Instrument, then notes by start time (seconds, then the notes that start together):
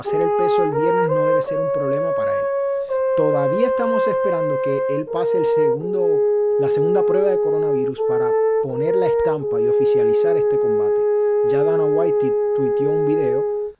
horn
0.04 G#4
0.72 A#4
1.07 C5
1.45 C#5
2.88 C5
5.07 A#4
5.80 G#4
7.95 A4
8.69 A#4
9.39 G#4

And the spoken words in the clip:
hacer el peso el viernes no debe ser un problema para él. Todavía estamos esperando que él pase el segundo, la segunda prueba de coronavirus para poner la estampa y oficializar este combate. Ya Dana White tuiteó un video